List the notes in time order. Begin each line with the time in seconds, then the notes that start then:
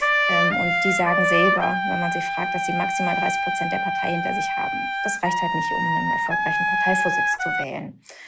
0.00 D5
0.51 F5
1.05 D5
1.60 G5
5.23 A#5
6.30 G#5
7.38 F#5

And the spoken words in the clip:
Ähm, und die sagen selber, wenn man sich fragt, dass sie maximal 30 Prozent der Partei hinter sich haben. Das reicht halt nicht, um einen erfolgreichen Parteivorsitz zu wählen.